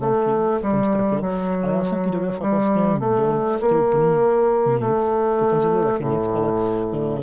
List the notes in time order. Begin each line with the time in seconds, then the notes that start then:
0.00 A3
0.62 G3
1.20 F#3
2.41 G3
2.99 A3
3.60 A#3
4.80 A3
6.00 A2